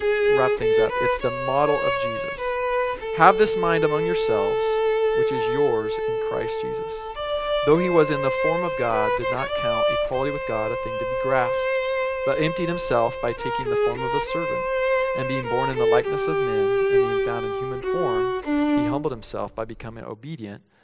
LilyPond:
\new Staff \with { instrumentName = "violin" } { \time 4/4 \tempo 4 = 101 gis'4 a'8 b'8 cis''2 | b'4 a'2.~ | a'1 | d''4 c''2 b'8 c''16 cis''16 |
d''4 c''2.~ | c''2~ c''8 ais'8 gis'8 ais'8 | c''2 ais'8 a'8 g'4~ | g'2 fis'4 d'4 | }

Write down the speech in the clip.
wrap things up. It's the model of Jesus. Have this mind among yourselves, which is yours in Christ Jesus. Though he was in the form of God, did not count equality with God a thing to be grasped, but emptied himself by taking the form of a servant, and being born in the likeness of men, and being found in human form, he humbled himself by becoming obedient